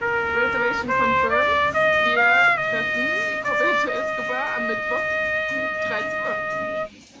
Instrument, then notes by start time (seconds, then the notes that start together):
trumpet
0.00 A#4
0.87 C5
1.29 D5
1.73 D#5
2.16 F5
2.57 D#5
3.44 D5
3.87 D#5